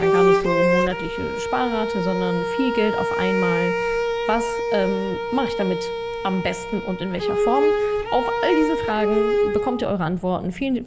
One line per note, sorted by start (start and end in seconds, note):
0.00 0.44 G4
0.44 0.89 C5
0.90 7.16 A#4
7.18 8.05 G#4
8.05 8.94 A#4
8.96 9.85 G#4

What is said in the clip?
dann gar nicht so monatliche Sparrate, sondern viel Geld auf einmal. Was ähm, mache ich damit? Am besten und in welcher Form? Auf all diesen Fragen bekommt ihr eure Antworten. Vielen,